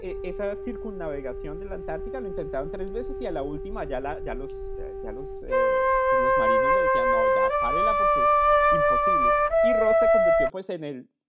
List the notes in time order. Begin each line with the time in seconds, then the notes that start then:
0.00 G4
5.50 C5
7.49 D5
9.49 E5